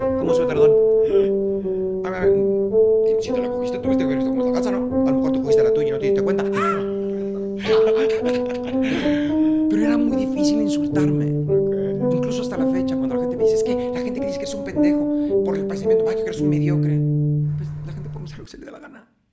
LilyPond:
\new Staff \with { instrumentName = "tuba" } { \time 4/4 \tempo 4 = 110 c'8 b8 a4 g4 fis4 | g4 a4 b4 c'4 | b4 c'4 a4 g4~ | g2 a4 b4 |
c'8 d'8 dis'4 d'8 c'8 d'4 | d4 g4 b4 c'4 | b8 a8 b4 cis'4 d'4 | g4 a4 d2 | }